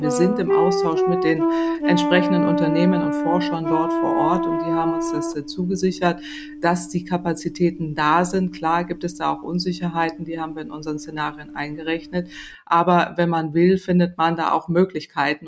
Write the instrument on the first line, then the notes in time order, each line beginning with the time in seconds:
saxophone
0.00 B3
0.45 G4
0.90 F#4
1.34 E4
1.77 D4
3.59 E4
5.33 D4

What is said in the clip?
Wir sind im Austausch mit den entsprechenden Unternehmen und Forschern Forschern dort vor Ort und die haben uns das äh, zugesichert, dass die Kapazitäten da sind. Klar gibt es da auch Unsicherheiten, die haben wir in unseren Szenarien eingerechnet. Aber wenn man will, findet man da auch Möglichkeiten.